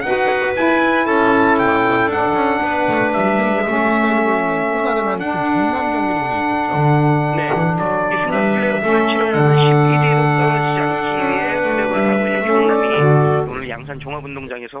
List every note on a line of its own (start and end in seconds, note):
0.00 0.54 D#4
0.00 0.55 F#4
0.00 1.05 B4
0.00 0.52 F#5
0.55 2.09 E4
0.55 1.06 E4
0.55 1.06 G#5
1.05 2.06 C#4
1.05 2.60 A4
1.05 1.57 A5
1.58 2.10 G5
2.06 2.31 D4
2.06 3.64 D4
2.06 3.12 F#5
2.34 2.59 C#4
2.61 2.87 B3
2.61 3.64 B4
2.88 3.14 A3
3.12 3.66 G3
3.12 5.19 E5
3.64 5.18 A3
3.64 5.20 C#4
3.64 8.29 A4
5.18 6.73 D4
5.18 8.81 D4
5.18 7.77 F#5
6.73 7.50 D3
7.54 7.78 E3
7.78 8.30 F#3
7.78 8.30 D5
8.29 8.82 G3
8.29 8.81 B4
8.29 9.33 E5
8.81 9.34 A3
8.81 9.31 C#4
8.81 11.40 A4
9.31 10.89 D3
9.31 12.41 D4
9.31 11.91 F#5
10.89 11.15 D4
11.16 11.40 C#4
11.40 11.64 B3
11.40 12.45 B4
11.64 11.90 A3
11.92 12.41 G3
11.92 12.68 E5
12.41 12.93 A3
12.41 12.94 C#4
12.41 13.48 A4
12.68 13.45 D5
12.96 13.48 D3
12.96 13.49 F#4